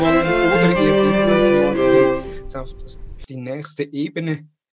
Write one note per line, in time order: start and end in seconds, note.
0.00 0.24 C4
0.00 0.25 E4
0.00 1.26 C5
0.00 0.23 E5
0.23 0.49 A3
0.23 0.50 F4
0.23 0.73 F5
0.52 0.75 F3
0.52 0.74 A4
0.74 1.73 G3
0.74 1.22 G4
0.74 1.73 D5
1.22 1.71 F4
1.22 1.75 B4
1.71 2.22 C3
1.71 2.20 E4
1.71 2.24 G4
1.71 2.24 C5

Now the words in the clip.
wollen oder ihr Influencer Marketing auf, auf die nächste Ebene